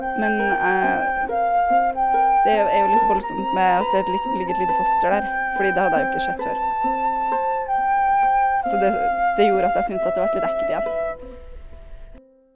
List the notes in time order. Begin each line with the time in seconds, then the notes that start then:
0.00 G5
1.29 F5
1.94 G5
2.56 A5
3.21 A#5
4.47 A5
5.09 G5
6.39 A5
7.66 G5
8.62 F5
9.90 E5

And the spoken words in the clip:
Men eh, det er jo litt voldsomt med at det ligger et lite foster der, fordi det hadde jeg jo ikke sett før. Så det, det gjorde at jeg syntes at det ble litt ekkelt igjen.